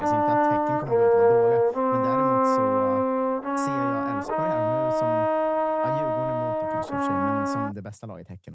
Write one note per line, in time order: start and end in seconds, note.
0.00 0.86 D4
0.87 1.73 A#3
1.73 3.42 C4
3.42 4.28 C#4
4.29 6.86 D#4
6.87 7.72 C#4